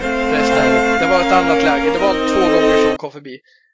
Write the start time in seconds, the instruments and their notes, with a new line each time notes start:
0.00 cello A3, viola C4, violin C5 F5
0.99 cello A#3, viola C#4, violin A#4
1.95 cello C4, viola D#4, violin D#5
2.46 violin A4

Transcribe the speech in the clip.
Förresten, Nej, det var ett annat läge. Det var två gånger som de kom förbi.